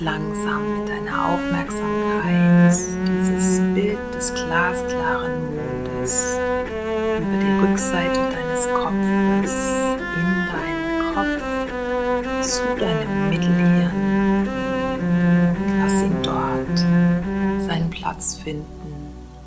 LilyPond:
\new Staff \with { instrumentName = "cello" } { \time 4/4 \tempo 4 = 108 gis2 cis'4 gis4 | f4 fis2 b4~ | b2 b,4 b4 | a4 g4 c'4 b4 |
g4 c'4 f'4 e'4 | d'8 c'8 b4 c'8 b8 a8 g8 | f4 g4 c'4 f4 | g4 c4 f4 g4 | }